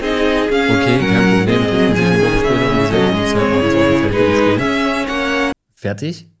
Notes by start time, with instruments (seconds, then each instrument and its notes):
0.00 cello C4, viola D#4, violin G#4 D#5
0.49 cello C#4, viola C#4, violin F5
0.99 cello F#3, violin A#4 F#5
1.45 cello G#3, viola C4, violin G#4 D#5
1.71 cello F#3
1.94 cello F3, viola C#4, violin G#5
2.19 cello D#3
2.43 cello C#3, violin E5
2.88 cello F#3, violin A4 D#5
3.13 cello G#3, violin G#4
3.37 viola C4, violin C#5
3.60 cello C#3, viola E4
4.11 cello G#3, viola D#4, violin B4
4.58 cello C#4, viola C#4, violin E5
5.05 cello A#3, violin C#5 F#5